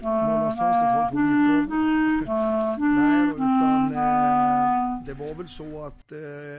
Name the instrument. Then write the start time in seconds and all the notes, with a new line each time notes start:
clarinet
0.00 A3
0.55 A#3
1.12 D4
1.67 D#4
2.23 A3
2.77 D4
3.35 C4
3.91 B3